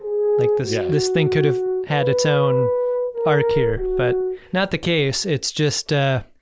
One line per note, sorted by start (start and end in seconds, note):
0.00 0.62 G#4
0.63 1.88 F#4
1.89 3.14 B4
3.14 3.76 A#4
3.76 4.39 F#4